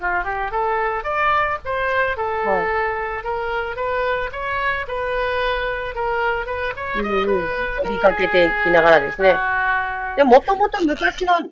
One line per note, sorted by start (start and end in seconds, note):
0.00 0.24 F4
0.24 0.51 G4
0.51 1.03 A4
1.03 1.57 D5
1.64 2.16 C5
2.16 3.23 A4
3.23 3.76 A#4
3.76 4.30 B4
4.31 4.86 C#5
4.87 5.95 B4
5.95 6.46 A#4
6.46 6.73 B4
6.76 7.02 C#5
7.02 7.27 D#5
7.27 7.81 B4
7.83 8.08 A#4
8.08 9.16 G#4
9.19 10.27 F#4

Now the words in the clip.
はい。うんうん。呼びかけていきながらですね。でも、もともと昔の